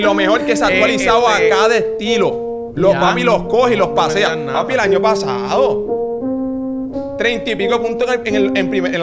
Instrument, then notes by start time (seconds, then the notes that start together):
tuba
0.01 D#4
0.35 D4
0.71 C4
1.05 A#3
1.36 A3
2.04 A#3
2.77 F3
3.44 A#3
4.84 G3
5.50 G#3
5.87 A#3
6.21 C4
6.92 C#4
7.60 A#3
8.29 C4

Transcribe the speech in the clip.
lo mejor que se ha Eh, actualizado este, a cada estilo. Los ya. papi los coge y los pasea. papi, el año pasado. Treinta y pico puntos en, el- en el- en primer- en